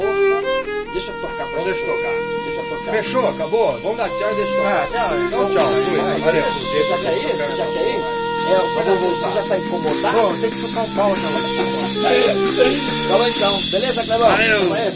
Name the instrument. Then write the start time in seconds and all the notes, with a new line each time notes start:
violin
0.00 G4
0.43 C5
0.64 G#4
0.85 A#4
4.05 C5
4.89 A#4
5.10 F4
5.32 G4
6.18 A#4
6.62 C5
7.04 A#4
10.85 A4
11.09 A#4
11.93 G#4
12.33 G4
12.54 G#4
12.76 A#4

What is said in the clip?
Porra. Deixa eu tocar pra Então deixa eu tocar. Deixa eu tocar. Fechou? Acabou? Vamos dar tchau e deixa tocar. Ah, tchau. Então tchau. Fui. Valeu. Você já quer ir? Você já quer ir? É, o Fernando, você já tá incomodado? Pô, tem que tocar um pau, então. Falou então. Beleza, Clebão? Valeu.